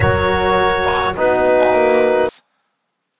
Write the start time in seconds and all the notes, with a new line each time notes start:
0.00 F#3 F#4 A#4 C#5
1.15 B3 D#4 F#4 B4
1.72 A#3